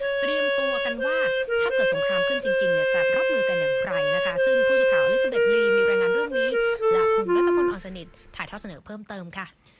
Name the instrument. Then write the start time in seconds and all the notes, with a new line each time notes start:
clarinet
0.00 C#5
0.97 C5
1.47 A#4
1.70 C5
1.93 C#5
2.43 C5
3.90 C#5
4.35 C5
5.32 A#4
6.30 C5
6.51 A#4
6.78 A4
7.25 F4